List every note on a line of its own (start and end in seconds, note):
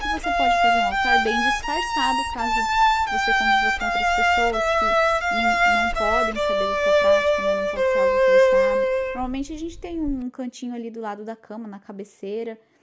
0.00 0.18 G#5
0.23 0.91 F5
0.91 1.26 G5
1.26 1.62 G#5
1.62 2.34 A#5
2.39 3.06 A5
3.06 3.79 G5
3.80 4.52 F5
4.52 5.20 E5
5.20 5.93 F5
5.95 6.31 E5
6.35 7.75 D5
7.75 9.20 C5